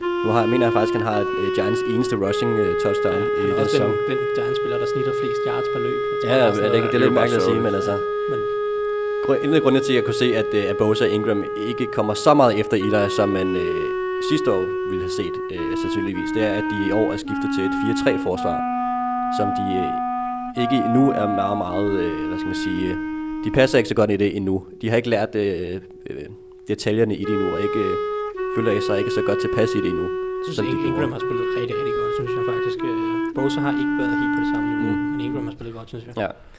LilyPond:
\new Staff \with { instrumentName = "clarinet" } { \time 4/4 \tempo 4 = 54 f'4 fis'4 gis'2~ | gis'1~ | gis'2.~ gis'8 fis'8~ | fis'2 e'8 dis'4 cis'8~ |
cis'8 b2 ais4 dis'8~ | dis'4. fis'2~ fis'8~ | fis'8 gis'4 fis'2 e'8 | fis'8 gis'8 fis'8 e'8 d'2 | }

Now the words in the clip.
Nu har, mener jeg faktisk, at han har øh, Giants eneste rushing øh, touchdown Ja, i han den også sæson. den, den Giants-spiller, der snitter flest yards per løb. Jeg tror, Ja, ja, er det, det, det er lidt mærkeligt at sige, men altså... Men Gru- En af grundene til, at jeg kunne se, at, at Bosa og Ingram ikke kommer så meget efter Eli, som man øh, sidste år ville have set, øh, sandsynligvis, det er, at de i år er skiftet til et 4-3-forsvar, som de øh, ikke nu er meget, meget, øh, hvad skal man sige, øh, de passer ikke så godt i det endnu. De har ikke lært øh, detaljerne i det endnu, og ikke, øh, føler sig ikke så godt tilpas i det endnu. jeg synes, som Ing- de gjorde. Ingram har spillet rigtig, rigtig godt, synes jeg faktisk. Bosa har ikke været helt på det samme niveau, mm. men Ingram har spillet godt, synes jeg. Ja.